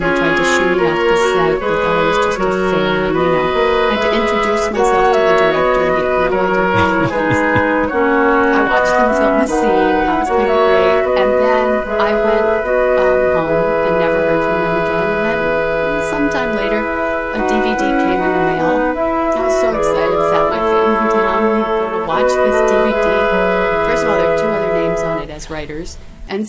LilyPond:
<<
  \new Staff \with { instrumentName = "flute" } { \time 4/4 \tempo 4 = 76 cis''1 | dis''4 e''4 fis''8 e''8 dis''4 | cis''4 b'4 cis''4 dis''8 e''8 | fis''4~ fis''16 e''8. dis''4 e''4 |
dis''4 e''2.~ | e''2 fis''2 | e''4 d''16 cis''16 d''8 cis''2 | dis''4 e''2. | }
  \new Staff \with { instrumentName = "oboe" } { \time 4/4 gis'4 ais'4 b'4 ais'4 | b'2 cis''4. b'8 | ais'4 gis'4 fis'2 | b'4 cis''4 b'2~ |
b'1~ | b'1~ | b'4. e'2~ e'8 | b'1 | }
  \new Staff \with { instrumentName = "clarinet" } { \time 4/4 f'4. fis'8 gis'4 fis'4~ | fis'4 gis'4 fis'2~ | fis'8 e'8 dis'4 cis'4 b8 cis'8 | dis'4 fis'2 gis'4 |
fis'4 gis'2.~ | gis'2 fis'8 e'8 fis'8 dis'8 | e'8 fis'8 gis'4 a'2 | fis'4 gis'2. | }
  \new Staff \with { instrumentName = "bassoon" } { \time 4/4 cis'8 c'8 ais4 gis4 fis4 | b8 ais8 gis4 ais4 b4 | fis4 gis4 ais4 b4 | dis8. e'16 ais4 b4 gis8 a8 |
b4 e2.~ | e4 e'4 dis'8 cis'8 dis'8 b8 | e'4 e4 a2 | b8 a8 gis8 fis8 e2 | }
>>